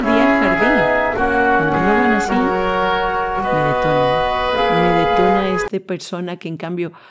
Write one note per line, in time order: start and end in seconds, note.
0.00 0.57 C#4
0.00 0.58 E4
0.00 1.16 G#4
0.00 1.17 E5
0.58 1.15 B3
0.58 1.14 D#4
1.16 1.73 A#3
1.16 2.28 C#4
1.16 1.71 F#4
1.16 2.29 F#5
1.71 2.30 G#3
1.71 2.28 G#4
2.28 3.41 F#3
2.28 4.54 F#4
2.28 3.41 A#4
2.28 3.42 C#5
3.41 4.54 B3
3.41 5.68 B4
3.41 4.55 D#5
4.55 5.12 A#3
4.55 5.68 G#4
4.55 5.39 F5
5.12 5.68 G#3
5.39 5.68 G#5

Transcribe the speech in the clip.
el día de jardín. Cuando no van así, me detonan. Me detona esta persona que en cambio